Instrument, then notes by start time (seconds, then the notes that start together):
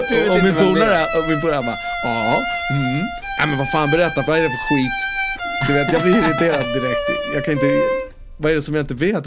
violin
0.00 G5
0.26 F5
0.52 E5
1.59 F5
3.21 G5
4.32 A5
4.83 G5
5.38 F5
5.95 E5
6.48 D5
7.55 C5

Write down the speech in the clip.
och, och min polare och min polare bara, ja, mm. ja men vad fan berätta, vad är det för skit? Du vet, jag blir irriterad direkt. Jag kan inte, vad är det som jag inte vet?